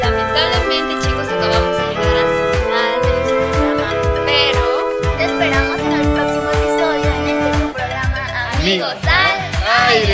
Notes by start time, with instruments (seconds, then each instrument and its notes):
0.00 bassoon A3, trombone A4, clarinet C5, violin E5
0.33 bassoon B3
0.62 bassoon C4, trombone G4
1.27 bassoon F3, trombone A4, violin D5
1.94 bassoon E3, trombone G#4, clarinet B4, violin E5
2.58 bassoon A3, trombone E4, violin C5
2.91 bassoon B3
3.22 bassoon C4, clarinet A4
3.55 bassoon D4
3.85 bassoon E4, clarinet G#4, violin B4
5.14 bassoon C#4, clarinet A4, violin G5
5.79 trombone D4, bassoon D4, violin F#5
6.45 bassoon D3
7.12 bassoon D4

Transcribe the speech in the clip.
Lamentablemente chicos acabamos de llegar al final de nuestro programa, pero te esperamos en el próximo episodio en este tu programa Amigos, al aire.